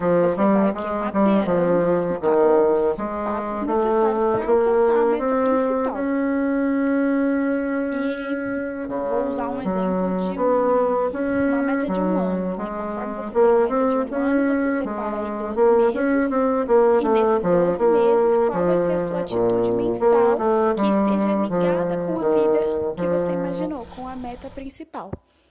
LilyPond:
\new Staff \with { instrumentName = "bassoon" } { \time 4/4 \tempo 4 = 81 f8 g8 gis8 g8 f4 dis4 | gis4 a4 ais4 c'4 | cis'1 | cis4 fis4 b4 cis'4 |
fis4 gis4 ais8 c'8 cis'4 | gis4 ais8 cis'8 c'8 ais8 a8 f8 | ais4 f4 ais,4 ais8 a8 | g4 f4 dis4 f4 | }